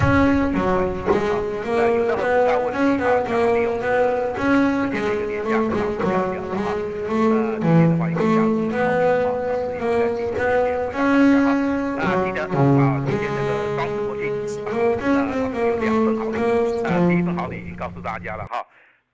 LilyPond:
\new Staff \with { instrumentName = "double bass" } { \time 4/4 \tempo 4 = 110 cis'4 fis4 gis4 ais4 | b4 cis'8 b8 ais4 b4 | cis'4 gis4 a8 gis8 fis4 | gis4 a4 e4 a4 |
b2 ais4 b4 | cis'2 fis4 cis4 | gis2. ais8 cis'8 | c'8 ais8 a4 ais4 f4 | }